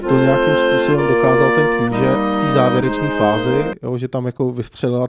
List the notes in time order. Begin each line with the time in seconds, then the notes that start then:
0.00 A3 C4 F4
0.07 C5
0.95 A#3 D5
1.89 G3 D#4 D#5
2.82 G#3 C5
3.31 A#3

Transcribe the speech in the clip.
to nějakým způsobem dokázal ten kníže v té závěrečné fázi, jo, že tam jako vystřelila